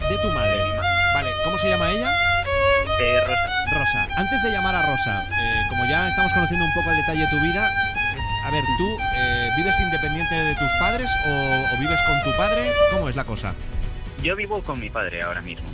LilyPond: \new Staff \with { instrumentName = "violin" } { \time 4/4 \tempo 4 = 147 dis''2 f''4 dis''4~ | dis''4 f''4 cis''4 dis''4 | f''8 fis''8 gis''4 g''2~ | g''4 gis''4 g''2 |
gis''4. g''2 gis''8 | ais''2 g''2~ | g''4 gis''4 f''4 g''4~ | g''4 f''4 dis''4 d''4 | }